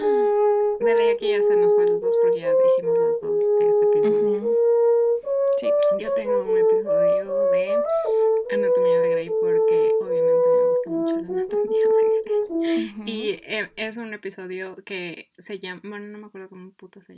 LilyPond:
\new Staff \with { instrumentName = "horn" } { \time 4/4 \tempo 4 = 149 gis'2 ais'4 gis'4~ | gis'4 ais'4 c''4 ais'4 | gis'2. ais'4~ | ais'4 cis''4 d''4 cis''8 b'8 |
a'4 d''4 cis''4 d''8 e''8 | a'4 b'2 a'4~ | a'4 b'2 e'4 | fis'8 gis'8 a'4. gis'8 e'4 | }